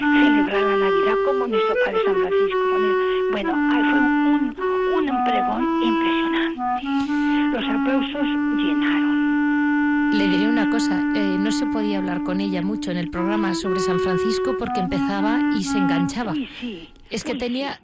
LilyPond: \new Staff \with { instrumentName = "clarinet" } { \time 4/4 \tempo 4 = 119 d'4 g'2 a'8 b'16 a'16 | g'16 fis'16 g'8 fis'4.~ fis'16 e'16 d'4~ | d'4 fis'4 b4 e'4~ | e'4 b8 cis'8 d'4 cis'4 |
d'1~ | d'1~ | d'2 e'4 fis'4~ | fis'4 b8 cis'8 d'4 cis'4 | }